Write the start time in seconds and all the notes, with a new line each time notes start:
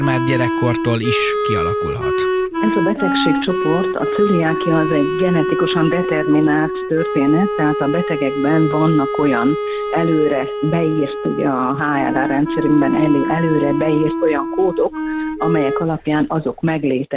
0.00 E4
1.01 G#4
1.98 F#4
2.50 E4
2.95 C#4
3.45 F#4
3.97 G#4
4.44 F#4
6.94 G#4
11.91 D#4
12.41 E4
14.89 D#4
15.36 G#4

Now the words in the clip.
már gyerekkortól is kialakulhat? Ez a betegségcsoport, a cöliákia az egy genetikusan determinált történet, tehát a betegekben vannak olyan előre beírt, ugye a HLA rendszerünkben elő, előre beírt olyan kódok, amelyek alapján azok megléte